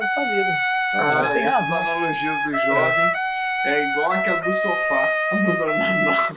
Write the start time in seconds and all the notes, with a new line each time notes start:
0.00 F#5
1.22 G#5
2.52 E5
3.14 F#5
4.10 E5
4.42 D#5
5.66 E5